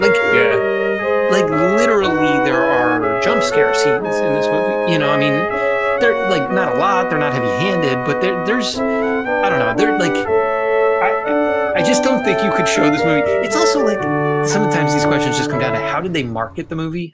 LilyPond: <<
  \new Staff \with { instrumentName = "trumpet" } { \time 4/4 \tempo 4 = 120 f''4 dis''2 e''4 | fis''4 gis''4 e''4 fis''4 | gis''2 dis''4 e''4 | fis''4 dis''2.~ |
dis''4. e''8 fis''8 g''4 fis''8~ | fis''8 e''2 fis''4 g''8~ | g''4. f''4 e''4 d''8~ | d''4 fis''2 e''4 | }
  \new Staff \with { instrumentName = "horn" } { \time 4/4 cis''2 c''4 cis''4 | b'2 cis''2 | c''2. cis''4~ | cis''4 b'2.~ |
b'4. a'4 b'4 a'8 | b'8 cis''2 d''4.~ | d''8 e''4. d''4 cis''4 | a'1 | }
  \new Staff \with { instrumentName = "trombone" } { \time 4/4 ais'2 gis'2 | fis'4 e'8 fis'8 gis'4 a'4 | dis'2 gis'2 | fis'1~ |
fis'4. e'4 d'8 e'8 fis'8 | g'8 a'2. d'8~ | d'8 a'4. ais'4 a'8 g'8 | fis'4 d'2 e'4 | }
  \new Staff \with { instrumentName = "tuba" } { \time 4/4 ais8 gis8 g4 gis4 cis'4 | dis'4 e'8 dis'8 cis'8 b8 a4 | gis2. cis'4 | ais4 b2.~ |
b4. c'4 b8 cis'8 d'8~ | d'8 a2 d'8 cis'8 b8~ | b8 cis'4 d'8 ais8 g8 a4 | d2 d'4 cis'4 | }
>>